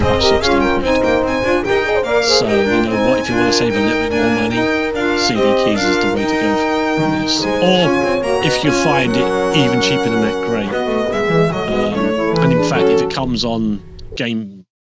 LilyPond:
<<
  \new Staff \with { instrumentName = "violin" } { \time 4/4 \tempo 4 = 146 dis''4 f''8 g''8 gis''8 g''8 gis''4 | g''4 f''4 g''4 gis''4~ | gis''4 g''4 gis''4 g''4 | f''4 dis''4 f''4 g''4~ |
g''2 gis''2 | ais''4 gis''4 fis''2~ | fis''2 dis''4 e''4 | dis''4 cis''4 b'4 a'4 | }
  \new Staff \with { instrumentName = "horn" } { \time 4/4 c''8 ais'8 gis'8 ais'8 c''2 | ais'8 dis''16 c''16 d''8 c''8 ais'4 c''4 | ais'1~ | ais'4 c''4 ais'2~ |
ais'2 c''4 cis''4~ | cis''8 dis''8 cis''8 b'8 ais'2~ | ais'2 fis'4 gis'4 | fis'4 e'8 a'4 gis'8 fis'4 | }
  \new Staff \with { instrumentName = "saxophone" } { \time 4/4 gis'8 g'8 f'4 dis'4. f'8 | g'8 gis'8 ais'8 gis'8 g'8 f'8 dis'4 | f'4 dis'4 ais4 dis'4 | f'4 g'4 f'4 dis'4~ |
dis'2. f'4 | fis'4 f'4 cis'2~ | cis'2 b4. gis8 | a8 b8 cis'16 d'16 e'4 d'8 cis'4 | }
  \new Staff \with { instrumentName = "double bass" } { \time 4/4 c'4 cis'4 c'8 ais8 c'8 d'8 | dis'4 ais4 dis'8 d'8 c'4 | d'4 dis'4 d'4 dis'4 | d'4 c'4 d'4 dis'4~ |
dis'4 dis4 gis4 cis'8 c'8 | ais8 b8 cis'4 fis2~ | fis2 b8 a8 gis8 e8 | fis8 gis8 a4 e4 fis4 | }
>>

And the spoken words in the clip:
about 16 quid so you know what if you want to save a little bit more money cd keys is the way to go in this. Or if you find it even cheaper than that, great. Um, and in fact, if it comes on Game